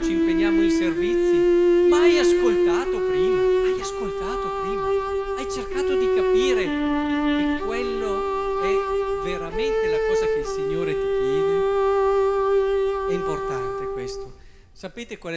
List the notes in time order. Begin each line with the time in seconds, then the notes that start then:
0.00 E4
0.95 F4
2.83 F#4
3.80 G4
5.71 F#4
6.65 D4
7.59 G4
9.52 A4
10.44 G4